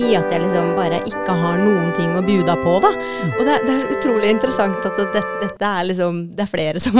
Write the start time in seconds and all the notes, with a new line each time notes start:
0.00 G3 B3 D4 G4
1.10 B3 D4 G4 D5
2.20 C4 E5
2.78 B3 E4
3.31 A3 A4 C5
3.86 G3
4.45 F#3 D5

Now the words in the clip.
at jeg liksom bare ikke har noen ting å bjuda på, da. Og det, det er utrolig interessant at det, dette er liksom Det er flere som